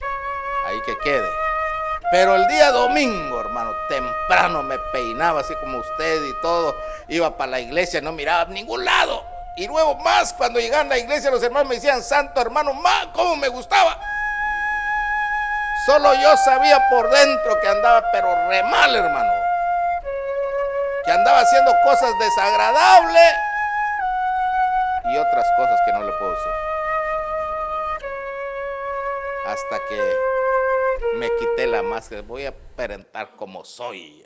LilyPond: \new Staff \with { instrumentName = "flute" } { \time 4/4 \tempo 4 = 60 cis''4 dis''4 f''8 fis''8 dis''4~ | dis''2. f''4~ | f''1~ | f''2 gis''2 |
g''4 dis''4 f''2 | cis''4 f''4 ais''4 gis''4 | fis''4 f''4 dis''2 | cis''2 c''4 ais'4 | }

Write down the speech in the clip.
ahí que quede. Pero el día domingo, hermano, temprano me peinaba así como usted y todo, iba para la iglesia, no miraba a ningún lado. Y luego más cuando llegaban a la iglesia los hermanos me decían, santo hermano, más, ¿cómo me gustaba? Solo yo sabía por dentro que andaba, pero re mal, hermano que andaba haciendo cosas desagradables y otras cosas que no le puedo decir. Hasta que me quité la máscara, voy a aparentar como soy.